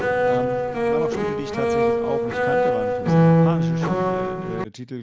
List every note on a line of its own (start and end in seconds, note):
0.00 0.74 B3
0.74 1.13 A#3
1.15 1.53 G#3
1.53 2.31 A#3
2.32 3.06 B3
3.06 3.84 E3
3.86 4.64 F#3